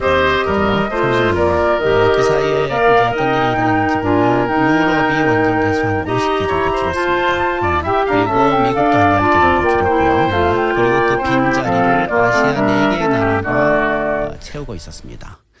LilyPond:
<<
  \new Staff \with { instrumentName = "flute" } { \time 4/4 \tempo 4 = 134 dis''2. d''4 | dis''2 f''4 g''4~ | g''4 gis''4 g''2~ | g''4. ais''2 a''8~ |
a''4. g''8 ais''8 a''8 g''8 f''8~ | f''8 a''4 g''4. f''8 g''8~ | g''2 f''4 d''4 | e''2 d''2 | }
  \new Staff \with { instrumentName = "oboe" } { \time 4/4 c''4 ais'4 c''4 ais'4~ | ais'2 d''4 dis''4 | ais'1~ | ais'4. dis''4 cis''8 c''4~ |
c''4 d''8 e''8 f''8 e''4 d''8~ | d''2 c''2 | d''4 c''8 g'8 a'4 f'4 | ais'4 a'8 g'8 fis'2 | }
  \new Staff \with { instrumentName = "clarinet" } { \time 4/4 g'2 f'2 | g'2 ais'2 | dis'4 f'4 dis'2~ | dis'4. g'2 f'8~ |
f'4. g'4 a'4.~ | a'8 f'4. e'4 f'4~ | f'4 e'4 c'4 ais8 c'8 | d'4 cis'4 a2 | }
  \new Staff \with { instrumentName = "bassoon" } { \time 4/4 c'4 g4 a4 ais4 | dis2 ais4 dis'4~ | dis'4 d'4 dis'4. dis8~ | dis4. dis'4 e'4 f'8~ |
f'4. e'8 d'8 cis'4 d'8~ | d'4 c'8 ais4. a4 | ais4 c'4 f4 ais8 a8 | g4 a4 d2 | }
>>